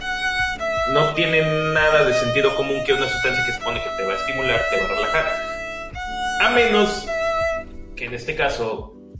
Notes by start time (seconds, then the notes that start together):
0.00 F#5
0.59 E5
1.14 D#5
2.87 F#5
3.60 E5
5.94 F#5
7.06 E5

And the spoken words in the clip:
no tiene nada de sentido común que una sustancia que se supone que te va a estimular te va a relajar. A menos que en este caso,